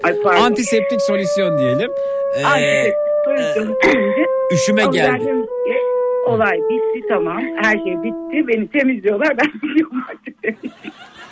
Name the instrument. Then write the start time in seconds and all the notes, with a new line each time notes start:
horn
0.00 G#4
0.63 C#5
1.23 D5
1.84 C#5
2.45 D5
3.65 C5
4.87 G#4
5.17 A4
5.47 B4
6.40 A4
7.00 G#4
7.29 E4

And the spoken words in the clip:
Ay, pardon. Antiseptik solüsyon diyelim. E, Antiseptik pozisyonu sürünce üşüme geldi. ki olay bitti tamam her şey bitti beni temizliyorlar ben gidiyorum artık demiş.